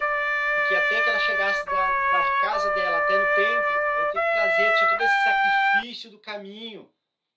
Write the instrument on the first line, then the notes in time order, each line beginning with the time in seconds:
trumpet
0.00 D5
1.67 C#5
2.52 D5
4.15 E5
4.99 G5